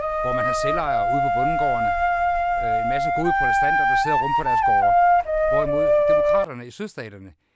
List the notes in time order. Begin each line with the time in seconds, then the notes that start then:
0.00 D#5
0.85 F5
3.24 G5
4.03 A5
4.21 A#5
4.44 A5
4.62 G5
4.81 F5
5.25 D#5
5.65 D5